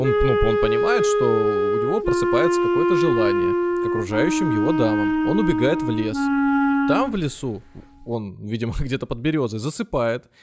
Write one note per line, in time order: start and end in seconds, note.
0.00 2.03 G#4
2.03 4.06 F4
4.08 6.10 D#4
6.10 7.12 C#4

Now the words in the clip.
Он, ну, он понимает, что у него просыпается какое-то желание к окружающим его дамам. Он убегает в лес. Там в лесу он, видимо, где-то под березой, засыпает.